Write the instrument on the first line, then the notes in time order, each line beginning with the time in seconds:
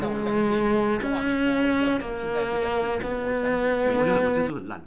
cello
0.00 G#3
1.01 C#4
2.00 A#3
3.01 B3